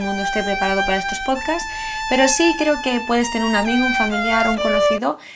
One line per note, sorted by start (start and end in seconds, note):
0.00 1.35 G5
1.35 3.16 A5
3.21 3.64 A#5
3.64 4.10 G5
4.11 4.56 F5
4.56 4.98 D5